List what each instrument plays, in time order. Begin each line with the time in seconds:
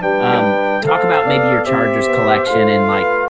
0.00 tuba G3, trombone D4, horn B4, trumpet G5
0.80 tuba A3, trombone A4, horn C5, trumpet F5
1.24 tuba B3, horn D5
1.64 tuba C4, trombone G4, horn C5, trumpet E5
2.06 tuba B3
2.45 tuba A3, trombone F4, trumpet F5
2.89 horn B4